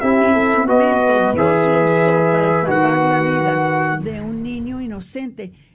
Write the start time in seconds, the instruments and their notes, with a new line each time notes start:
0.00 tuba C4, trombone E4, horn G4, trumpet E5
0.33 horn A4
0.66 tuba B3, trombone F#4, horn B4, trumpet D#5
1.33 tuba E3, trombone G#4, trumpet E5
2.66 tuba D#3, trombone F#4, trumpet F#5